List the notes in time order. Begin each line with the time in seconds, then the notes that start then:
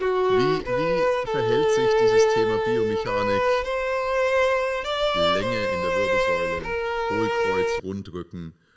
0.00 F#4
0.65 B4
1.25 A4
3.05 B4
3.64 C5
4.84 D5
5.41 C5
6.63 A#4